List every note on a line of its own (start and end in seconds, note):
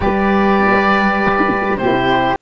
0.00 1.76 G3
0.00 1.77 G4
0.00 1.79 B4
0.00 1.77 D5
1.76 2.35 C3
1.76 2.36 E4
1.76 2.36 G4
1.76 2.36 C5